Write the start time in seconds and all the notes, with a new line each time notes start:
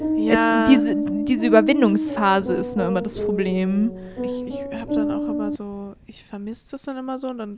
0.00 D#4
0.67 D4
1.36 D#4
2.05 C#4
2.45 B3
2.76 A#3
3.16 G#3
3.49 F#3
4.16 B3
4.49 C#4
4.87 D4